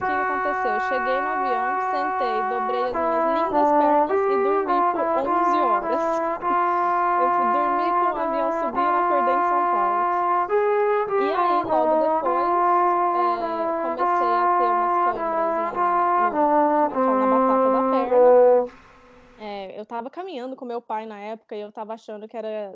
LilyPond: \new Staff \with { instrumentName = "trombone" } { \time 4/4 \tempo 4 = 103 fis'1~ | fis'4 e'4 d'4 g'4 | f'8 e'8 f'4 e'4 f'4~ | f'2 e'4 f'4~ |
f'2 gis'4 g'8 f'8 | dis'4 f'2 e'4 | f'2 e'4 f'4 | d'4 c'2 b4 | }